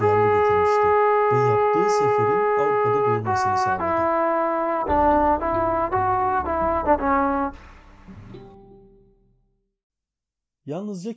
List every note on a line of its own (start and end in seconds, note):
0.00 3.21 G#4
3.26 3.79 F#4
3.79 4.86 E4
4.87 5.40 D4
5.40 5.91 E4
5.91 6.45 F#4
6.45 6.85 E4
6.85 6.98 D4
6.99 7.52 C#4